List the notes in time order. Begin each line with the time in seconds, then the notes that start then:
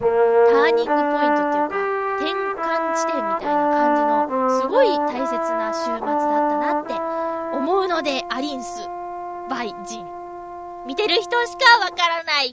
0.00 A#3
0.86 D4
1.70 G4
2.56 E4
3.43 D4
4.28 C4
4.71 D4
5.14 E4
6.04 D4
6.84 E4
7.69 F4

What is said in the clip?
ターニングポイントっていうか、転換地点みたいな感じの、すごい大切な週末だったなって思うので、アリンス、バイ、ジン。見てる人しかわからない。